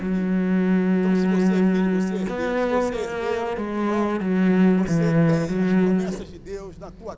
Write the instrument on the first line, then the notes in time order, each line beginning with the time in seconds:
cello
0.00 F#3
2.28 B3
2.92 A#3
3.57 G#3
4.20 F#3
4.87 E3
5.48 F#3